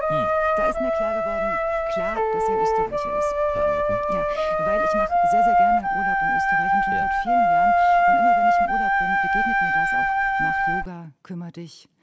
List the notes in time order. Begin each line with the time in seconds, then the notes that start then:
0.00 D#5
0.73 E5
2.15 A4
2.90 D5
4.35 D#5
5.08 F5
5.82 G5
7.25 F5
8.66 G5